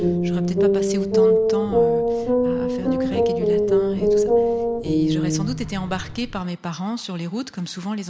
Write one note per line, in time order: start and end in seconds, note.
0.00 0.55 F3
0.55 1.11 G3
1.11 1.68 A3
1.71 2.26 A#3
2.26 2.83 B3
2.84 3.13 C4
3.15 3.40 A#3
3.40 3.67 G#3
3.67 3.96 G3
3.99 4.27 G#3
4.27 4.84 A#3
4.84 5.42 D#3